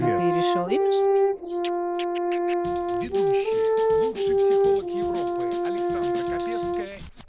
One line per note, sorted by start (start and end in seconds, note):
0.00 0.66 F4
0.66 1.35 G4
1.41 3.09 F4
3.09 3.44 G4
3.44 4.13 A4
4.15 4.81 G4
4.81 6.88 F4